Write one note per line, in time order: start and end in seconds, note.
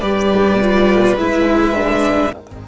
0.00 1.16 G3
0.00 0.59 G4
0.00 2.32 B4
0.00 1.15 D5
0.60 1.18 F4
1.16 2.31 G#3
1.16 1.75 E4
1.16 2.33 E5
1.75 2.33 D4